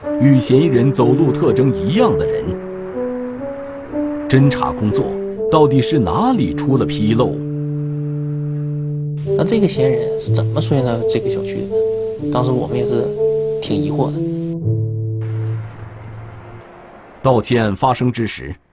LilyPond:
\new Staff \with { instrumentName = "tuba" } { \time 4/4 \tempo 4 = 123 d'4 g4 d4 g4 | a4 fis4 b4 cis'4 | d'4 b4 g4 a4~ | a4 d2.~ |
d2. g4 | a4 a,4 b8 a8 g4 | a4 d4 gis4 a4 | d4 e4 a,2 | }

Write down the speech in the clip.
与嫌疑人走路特征一样的人。侦查工作到底是哪里出了纰漏？那这个嫌疑人是怎么出现到这个小区的？当时我们也是挺疑惑的。盗窃案发生之时，